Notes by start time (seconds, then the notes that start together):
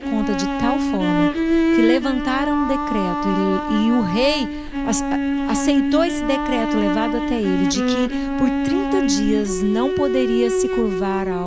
0.02 C#4
0.99 D4
1.34 E4
2.01 D4
4.72 C#4
6.05 D4
7.43 C#4
7.74 B3
8.09 C#4
9.45 F#4